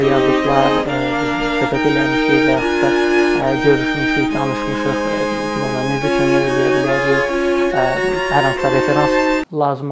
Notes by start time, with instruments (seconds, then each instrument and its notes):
0.00 cello C4, viola D#4, violin G4 D#5
0.44 violin D#4, viola G#4
0.85 cello A#3, viola D4, violin A#4 F5
1.71 cello D#4, viola D#4, violin G5
2.56 cello D4, viola F4, violin G#5
3.42 viola D#4, cello D#4, violin G5
4.29 cello G#3, violin C5 G#5
6.00 cello C#4, viola F4, violin C#5
6.44 cello D#4, viola F#4
6.83 cello F4, viola G#4
7.28 cello C#4, viola F4
7.70 cello F#4, viola F#4, violin A#5
8.15 cello F4
8.56 cello D#4, violin C5 A5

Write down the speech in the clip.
yazıblar. Biz söhbət eləmişik və yaxud da görüşmüşük, danışmışıq. Biz ona necə kömək eləyə bilərik? Hər hansısa referans lazım